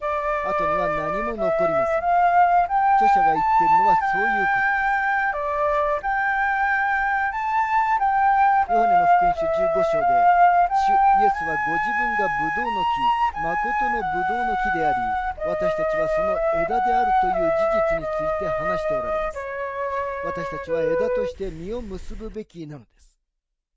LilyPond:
\new Staff \with { instrumentName = "flute" } { \time 4/4 \tempo 4 = 90 d''2 e''4 f''4 | g''4 a''4 g''2 | d''4 g''2 a''4 | g''4 f''4 e''4 f''4 |
g''4 gis''2 ais''4 | gis''4 fis''2 dis''4~ | dis''8 e''8 fis''4 e''4 dis''4~ | dis''4 cis''2 b'4 | }